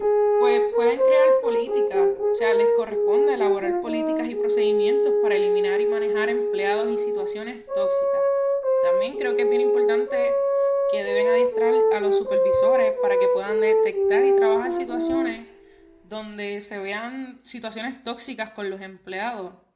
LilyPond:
\new Staff \with { instrumentName = "horn" } { \time 4/4 \tempo 4 = 125 gis'4. ais'8 c''4 ais'8 gis'8 | g'8 gis'8 ais'4 gis'4 g'8 f'8 | dis'4 gis'2.~ | gis'1 |
cis''2 c''4 gis'4~ | gis'4 cis''2 b'4 | a'4 g'8 c''4. b'4 | a'4 g'4. f'8 e'4 | }